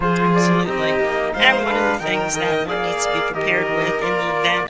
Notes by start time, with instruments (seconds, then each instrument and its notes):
0.00 cello F3, trombone F4, violin G#4, trumpet C5
0.34 trumpet D5
0.64 cello C4, trombone D#4, violin G4, trumpet D#5
0.99 cello A#3
1.33 cello G#3, violin C5, trumpet F5
1.65 trombone D4, violin B4
1.99 cello D#3, trombone D#4, violin A#4, trumpet G5
2.33 trombone A#4, violin D#5
2.67 cello A#3, trombone G#4, violin D5, trumpet F5
3.33 cello D#3, trombone G4, violin A#4, trumpet D#5
3.99 cello A#3, trombone F4, trumpet D5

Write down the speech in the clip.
Absolutely, and one of the things that one needs to be prepared with in the event